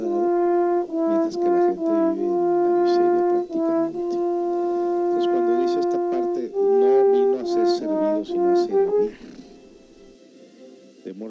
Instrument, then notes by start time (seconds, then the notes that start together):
horn
0.00 F4
0.88 E4
1.32 F4
1.76 E4
2.16 F4
3.49 E4
3.93 F4
6.52 G4
7.40 F4
7.80 D#4
8.28 F4
8.70 G4
8.87 G#4